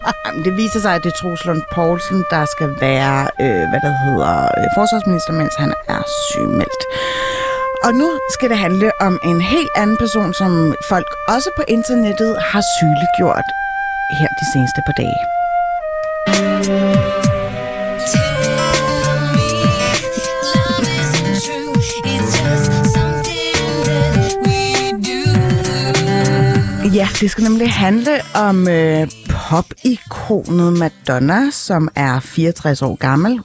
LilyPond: \new Staff \with { instrumentName = "flute" } { \time 4/4 \tempo 4 = 72 dis''2 d''2 | g''4 f''4 dis''4 d''4 | c''2 d''2~ | d''2 dis''4 f''4 |
g''2 f''4 dis''4 | d''4 dis''4 c''4 d''4 | c''4 ais'2 a'4 | ais'4 g'4 fis'4 g'4 | }